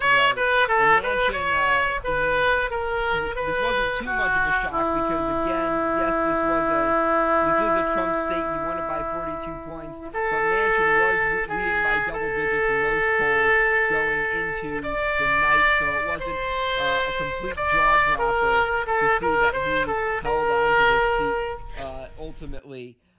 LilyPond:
\new Staff \with { instrumentName = "oboe" } { \time 4/4 \tempo 4 = 89 cis''8 b'8 a'8 b'8 cis''4 b'4 | ais'4 b'4 fis'4 e'4~ | e'1~ | e'2. a'4~ |
a'4 gis'4 a'2~ | a'2 d''2 | c''2 d''4 ais'4 | a'8 ais'8 c''8 a'8 ais'2 | }